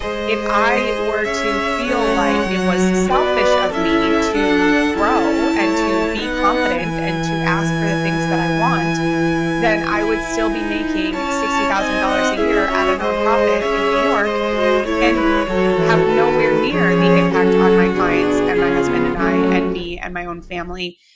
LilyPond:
<<
  \new Staff \with { instrumentName = "violin" } { \time 4/4 \tempo 4 = 97 dis''2 e''4 fis''4~ | fis''4 d''4 e''4 fis''4 | a''2 fis''4 gis''4~ | gis''1~ |
gis''2 a''4 gis''8 fis''8 | e''4 dis''4 e''4 dis''4 | cis''2 b'4 cis''4 | a'4 gis'2 fis'4 | }
  \new Staff \with { instrumentName = "violin" } { \time 4/4 c''2 cis''2~ | cis''4 b'4 a'2~ | a'4 cis''4 b'2~ | b'1~ |
b'2 cis''4 dis''4 | gis'8 cis''8 c''4 cis''4 c''4 | cis''8 b'8 a'2 gis'4 | fis'2 f'4 cis'4 | }
  \new Staff \with { instrumentName = "viola" } { \time 4/4 gis'2. cis'4 | fis'2 e'4 d'4 | e'2 dis'4 e'4~ | e'1~ |
e'2. dis'4 | e'8 fis'8 gis'2~ gis'8 fis'8 | e'4 fis'2 cis'4~ | cis'4 d'4 cis'8 b8 a4 | }
  \new Staff \with { instrumentName = "cello" } { \time 4/4 gis2 cis'4 a8 gis8 | fis4 b4 cis'4 d'4 | cis'4 a4 b4 e4~ | e1 |
e'4 dis'4 cis'4 c'4 | cis'4 gis4 cis'4 gis4 | a8 gis8 fis8 e8 dis4 f4 | fis4 b,4 cis4 fis4 | }
>>